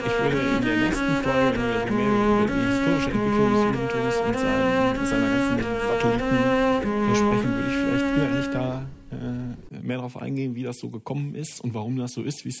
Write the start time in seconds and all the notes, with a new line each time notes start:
0.00 A#3
0.33 C#4
0.62 D#4
0.94 C#4
1.23 C4
1.55 A#3
1.89 G#3
2.48 C#4
3.12 G#3
3.73 A#3
4.34 C4
4.95 C#4
5.61 A#3
6.19 C4
6.83 G#3
7.43 C#4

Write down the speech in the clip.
ich würde in der nächsten Folge, wenn wir so mehr über die historische Entwicklung des Judentums und sein, seiner ganzen Satelliten äh, sprechen, würde ich vielleicht inhaltlich da äh, mehr darauf eingehen, wie das so gekommen ist und warum das so ist, wie es